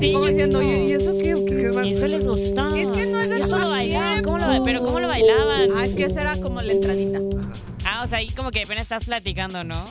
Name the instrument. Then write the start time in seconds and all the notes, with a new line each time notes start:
tuba
0.00 G3
4.44 C4
4.77 B3
5.17 A3
5.55 G3
5.95 F#3
6.66 G3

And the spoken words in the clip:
Sí, Como diciendo. ¿y, y eso qué? o qué? Es que es más- Y eso les gustó. Es que no es de Y eso lo bailaban. ¿Cómo lo, pero ¿cómo lo bailaban? Ah, es que esa era como la entradita. Ajá. Ah, o sea, ahí como que apenas estás platicando, ¿no?